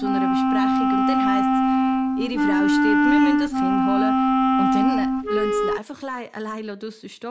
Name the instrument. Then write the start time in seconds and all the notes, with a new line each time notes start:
clarinet
0.00 C4
2.33 D4
3.49 C4
5.23 G#4